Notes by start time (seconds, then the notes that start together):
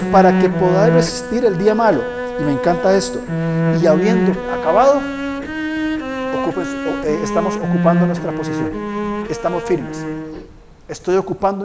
0.00 F#3
0.52 E3
1.08 B3
3.27 E3
3.80 F#3
4.34 B3
4.87 C#4
5.45 D#4
5.99 C4
6.51 C#4
7.06 G#3
7.61 F3
8.18 D#3
8.71 G#3
9.26 A#3
9.79 D#3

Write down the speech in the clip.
para que podáis resistir el día malo? Y me encanta esto. Y habiendo acabado, eh, estamos ocupando nuestra posición. Estamos firmes. Estoy ocupando